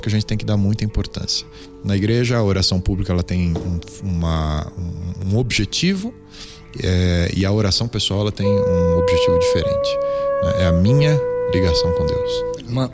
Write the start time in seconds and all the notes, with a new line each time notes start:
0.00 A4
8.40 B4
9.60 C#5
10.84 B4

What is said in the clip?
que a gente tem que dar muita importância. Na igreja, a oração pública ela tem um, uma, um, objetivo é, e a oração pessoal ela tem um objetivo diferente. Né? É a minha ligação com Deus. Uma,